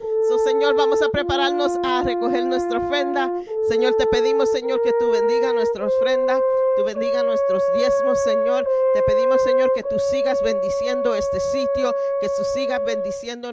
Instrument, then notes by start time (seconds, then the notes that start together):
horn
0.00 A4
1.15 F4
3.47 A4
4.62 A#4
5.78 C5
6.93 C#5
8.65 C5
9.82 C#5